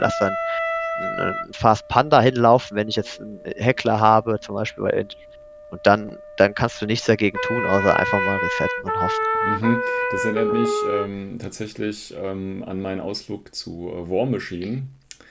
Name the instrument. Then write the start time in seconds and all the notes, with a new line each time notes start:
trumpet
0.00 E5
1.48 D5
7.34 B4
8.86 A4
9.62 B4
10.35 G#4